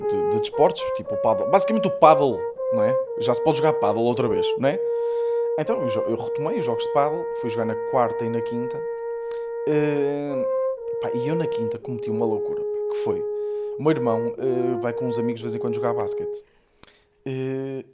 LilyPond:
\new Staff \with { instrumentName = "horn" } { \time 4/4 \tempo 4 = 117 gis'4 ais'8 c''8 cis''2 | c''8 ais'8 c''4 ais'2 | a'4 ais'2 c''4 | ais'1~ |
ais'1 | c''4 ais'2 gis'4~ | gis'2. ais'4 | f'4 ais'4 gis'2 | }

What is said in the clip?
de, de desportos, tipo o paddle. Basicamente o paddle não é? Já se pode jogar paddle outra vez, não é? Então eu, retomei os jogos de paddle, fui jogar na quarta e na quinta. Uh, pá, e eu na quinta cometi uma loucura, pá, que foi... O meu irmão vai com uns amigos de vez em quando jogar basquete. Uh,